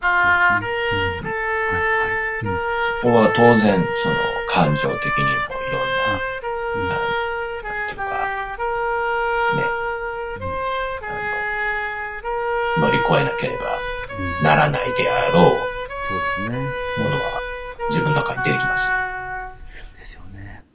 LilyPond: \new Staff \with { instrumentName = "oboe" } { \time 4/4 \tempo 4 = 98 f'4 ais'4 a'2 | ais'4 a'4 ais'4. c''8 | d''4 c''4. ais'4.~ | ais'8 gis'8 g'4 ais'2~ |
ais'4 c''4 gis'2 | ais'2 b'4 cis''4 | b'2 cis''4 b'4~ | b'4 ais'4 fis'2 | }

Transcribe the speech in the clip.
そうですね。ううんん。はい。はい。うん。そこは当然、その、感情的にもいろんな、うん。あなんていうか、ね、うん。あの、乗り越えなければうん。ならないであろそうですね。うものは自分の中に出てきますよ。ですよね。